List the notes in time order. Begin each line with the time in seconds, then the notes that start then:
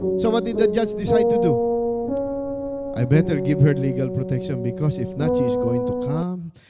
0.00 F#3
0.54 G#3
1.07 A#3
2.07 C#4
3.12 F#3
5.19 B3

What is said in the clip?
So what did the judge decide to do? I better give her legal protection because if not, she is going to come